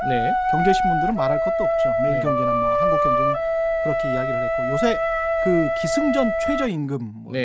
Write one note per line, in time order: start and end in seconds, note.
0.00 1.11 F#5
1.15 2.24 E5
2.24 3.34 D5
3.34 6.67 E5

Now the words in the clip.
네. 경제신문들은 말할 것도 없죠. 매일경제나 뭐 한국경제는 그렇게 이야기를 했고 요새 그 기승전 최저임금 뭐 네.